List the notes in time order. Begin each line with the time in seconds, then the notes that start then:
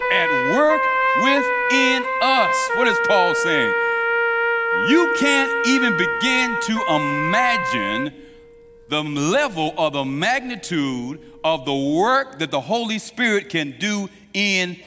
0.00 B4
0.69 C5
1.35 B4
2.03 C5
2.69 A#4
6.75 C5
8.09 A#4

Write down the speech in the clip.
At work within us. What is Paul saying? You can't even begin to imagine the level or the magnitude of the work that the Holy Spirit can do in